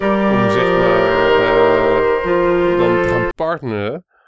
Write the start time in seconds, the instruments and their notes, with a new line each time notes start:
0.00 bassoon G3, clarinet G4, oboe A#4, flute D5
0.55 bassoon F3
1.09 bassoon D#3, flute C5
2.23 bassoon F3, clarinet F4
2.77 oboe A4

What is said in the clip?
om zeg maar eh, dan te gaan partneren